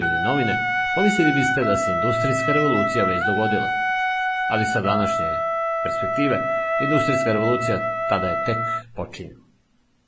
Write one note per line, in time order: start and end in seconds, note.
0.00 1.60 F#5
1.61 3.21 E5
3.21 4.81 F#5
4.83 8.82 E5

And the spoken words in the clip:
ili novine, pomislili biste da se industrijska revolucija već dogodila. Ali sa današnje perspektive, industrijska revolucija tada je tek počinjena.